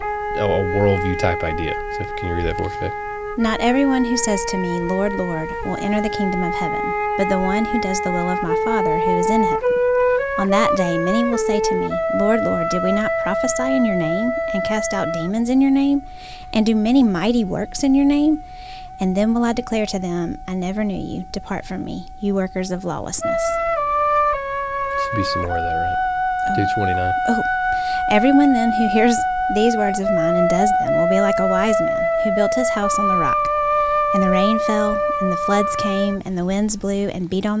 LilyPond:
\new Staff \with { instrumentName = "flute" } { \time 4/4 \tempo 4 = 53 gis'2. ais'4~ | ais'4 gis'2~ gis'8 a'8~ | a'8 b'8 cis''16 d''16 cis''8 a'8 e''4.~ | e''4. fis''2~ fis''8~ |
fis''1~ | fis''8 e''8 d''8 cis''4 fis''4.~ | fis''2~ fis''8 e''8 fis''16 e''8.~ | e''4 d''2. | }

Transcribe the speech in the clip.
a, a worldview type idea. So, if, can you read that for us, babe? Not everyone who says to me, Lord, Lord, will enter the kingdom of heaven, but the one who does the will of my Father who is in heaven. On that day, many will say to me, Lord, Lord, did we not prophesy in your name, and cast out demons in your name, and do many mighty works in your name? And then will I declare to them, I never knew you. Depart from me, you workers of lawlessness. Should be some more of that, right? Oh. 229. Oh. Everyone then who hears these words of mine and does them will be like a wise man who built his house on the rock. And the rain fell, and the floods came, and the winds blew and beat on